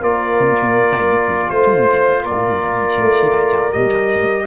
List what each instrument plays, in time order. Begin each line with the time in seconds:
0.00 tuba A#3, trombone F4, horn A#4, trumpet D5
1.49 tuba A3, trumpet C5, horn C5
2.23 tuba A#3, horn A#4, trumpet D5
2.99 tuba A3
3.72 tuba G3, trombone G4, trumpet D#5